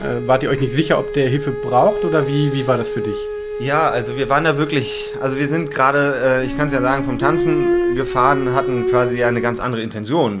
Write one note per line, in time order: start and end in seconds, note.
0.00 6.39 G#4
6.41 7.20 C#4
7.20 7.99 F4
7.99 9.59 F#4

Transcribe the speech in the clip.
Äh, wart ihr euch nicht sicher, ob der Hilfe braucht oder wie, wie war das für dich? Ja, also wir waren da wirklich, also wir sind gerade, äh, ich kann es ja sagen, vom Tanzen gefahren, hatten quasi eine ganz andere Intention.